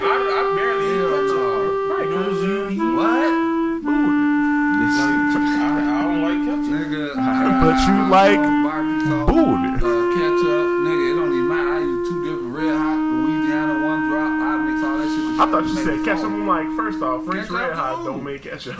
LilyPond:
\new Staff \with { instrumentName = "clarinet" } { \time 4/4 \tempo 4 = 110 g'1~ | g'4 e'2 d'4~ | d'1~ | d'4 c'2 d'4 |
dis'4 c'4 f'2~ | f'2. dis'4~ | dis'1~ | dis'1 | }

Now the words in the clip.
I, I barely eat Hell ketchup, right? What Cause you eat What? booty. This Like I, I don't like ketchup. Nigga, I But got you hot like sauce, barbecue sauce, Booty. uh, ketchup, nigga. It don't even matter. I use two different red hot Louisiana one drop. I mix all that shit together. I thought you said ketchup. sauce. I'm like, first off, French Ketchup red hot don't make ketchup.